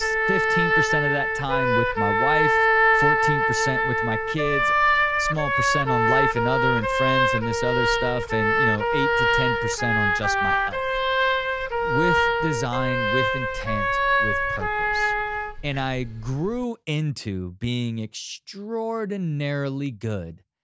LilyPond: \new Staff \with { instrumentName = "oboe" } { \time 4/4 \tempo 4 = 123 a'2. b'4 | a'1~ | a'4 d''2 cis''4 | a'4 ais'4 c''4~ c''16 ais'8.~ |
ais'4 a'4 ais'2 | gis'4 g'4 c''2 | ais'2 c''2 | cis''2 gis'2 | }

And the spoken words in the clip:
15% of that time with my wife, 14% with my kids, small percent on life and other and friends and this other stuff, and, you know, 8 to 10% on just my health with design, with intent, with purpose. And I grew into being extraordinarily good